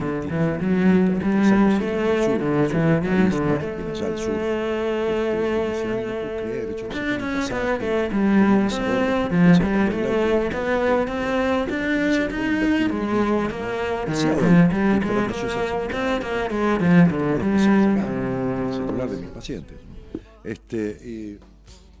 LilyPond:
\new Staff \with { instrumentName = "cello" } { \time 4/4 \tempo 4 = 100 d8 e8 fis4 g4 a4 | d8 e8 fis8 d8 a2~ | a2.~ a8 d'8 | cis'8 b8 a8 g4 c'4 f8 |
g8 a4 b4 c'4 d'8~ | d'8 dis'4 gis4 ais4 dis8 | f8 g8 gis8 ais4 c'8 ais8 gis8 | f8 d8 g4 c2 | }